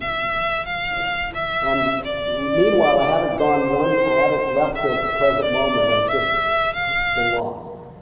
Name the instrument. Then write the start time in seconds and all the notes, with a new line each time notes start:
violin
0.00 E5
0.65 F5
1.34 E5
2.04 D5
3.37 C5
4.75 E5
5.41 D5
6.08 E5
6.73 F5